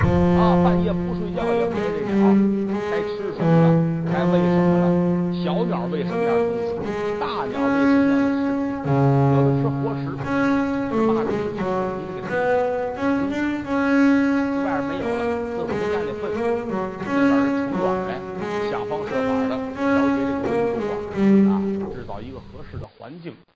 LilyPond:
\new Staff \with { instrumentName = "double bass" } { \time 4/4 \tempo 4 = 88 f2 ais8 gis8 g4 | gis4 e4 f2~ | f4 ais4 gis4 cis'4~ | cis'4 cis2 cis'4 |
a8 gis8 fis4 b4 cis'8 d'8 | cis'2 ais4 gis4 | ais8 fis8 cis'4 fis4 gis4 | c'4 cis'4 ais8 gis8 g4 | }